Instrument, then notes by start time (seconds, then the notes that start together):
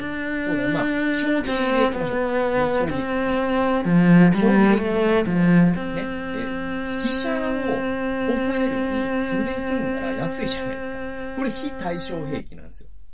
cello
0.00 D4
1.47 C4
1.92 B3
2.89 C4
3.84 F3
4.34 G3
4.77 A3
5.26 F3
5.75 C4